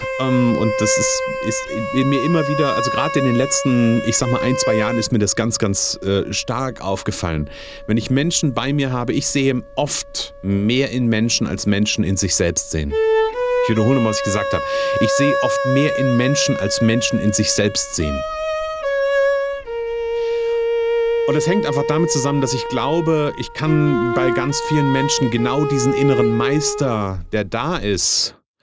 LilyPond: \new Staff \with { instrumentName = "violin" } { \time 4/4 \tempo 4 = 71 c''2 cis''2~ | cis''4 c''4 cis''2~ | cis''1~ | cis''2.~ cis''16 a'8 b'16~ |
b'16 cis''2.~ cis''8.~ | cis''4~ cis''16 dis''4 cis''4 ais'8.~ | ais'1 | f'4 ais'4 gis'2 | }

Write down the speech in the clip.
ähm, und das ist, ist mir immer wieder, also gerade in den letzten, ich sag mal, ein, zwei Jahren ist mir das ganz, ganz äh, stark aufgefallen. Wenn ich Menschen bei mir habe, ich sehe oft mehr in Menschen, als Menschen in sich selbst sehen. Ich wiederhole mal, was ich gesagt habe. Ich sehe oft mehr in Menschen, als Menschen in sich selbst sehen. Und es hängt einfach damit zusammen, dass ich glaube, ich kann bei ganz vielen Menschen genau diesen inneren Meister, der da ist,